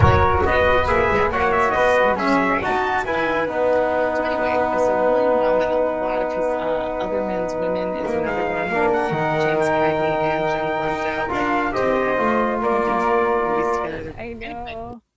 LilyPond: <<
  \new Staff \with { instrumentName = "trumpet" } { \time 4/4 \tempo 4 = 138 cis''4 dis''4 e''4 fis''8 e''8 | dis''4 e''4 a''4 gis''4 | fis''1~ | fis''1~ |
fis''2. f''4~ | f''8 fis''4. g''2~ | g''2 f''4 dis''4~ | dis''4 d''2. | }
  \new Staff \with { instrumentName = "flute" } { \time 4/4 ais'4 b'2 cis''4 | b'4 gis'4 fis'4 b'4~ | b'1~ | b'1~ |
b'1 | ais'1~ | ais'2. c''4~ | c''4 ais'2. | }
  \new Staff \with { instrumentName = "trombone" } { \time 4/4 fis'2 gis'4 fis'4~ | fis'4 cis'4 fis'4 e'4 | dis'1~ | dis'1~ |
dis'1 | d'4 dis'2.~ | dis'2 f'4 g'4 | f'1 | }
  \new Staff \with { instrumentName = "double bass" } { \time 4/4 fis4 b4 ais8 gis8 ais4 | b4 cis'4 dis'4 e'4 | b1~ | b1~ |
b2~ b8 ais8 gis4 | ais4 dis2.~ | dis4 dis'4 d'4 c'4 | a4 ais2. | }
>>